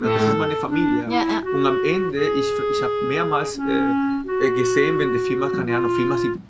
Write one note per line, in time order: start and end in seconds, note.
0.00 0.67 A4
0.67 1.02 D4
1.07 1.41 E4
1.41 2.12 F#4
2.13 3.54 G#4
3.54 4.24 C#4
4.24 5.65 F#4
5.65 6.36 F4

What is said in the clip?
Ne? Das Ja. ist meine Familie. Ja. Und am Ende, ich, ich habe mehrmals äh, gesehen, wenn die Firma, keine Ahnung, Firma, die